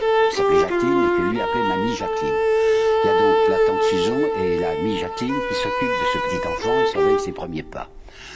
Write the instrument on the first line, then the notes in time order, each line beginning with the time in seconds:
violin
0.00 A4
0.35 G4
0.69 F4
1.34 A#4
1.98 A4
5.27 B4
6.61 A4
6.94 G4